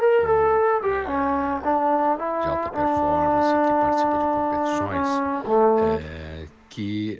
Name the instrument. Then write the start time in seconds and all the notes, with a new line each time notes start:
trombone
0.00 A#4
0.26 A4
0.82 G4
1.07 C#4
1.63 D4
2.18 E4
2.73 D4
4.89 C#4
5.46 A3